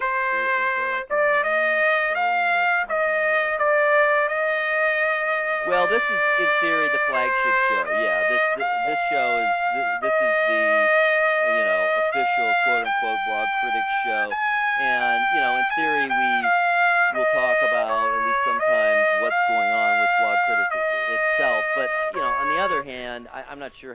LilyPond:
\new Staff \with { instrumentName = "trumpet" } { \time 4/4 \tempo 4 = 84 c''4. d''8 dis''4 f''4 | dis''4 d''4 dis''2 | d''2 c''4 dis''4 | f''2 dis''2~ |
dis''4 f''4 g''2 | gis''4 g''4 gis''8 g''8 f''4 | dis''4 cis''4 dis''4 f''4~ | f''4 dis''2 cis''4 | }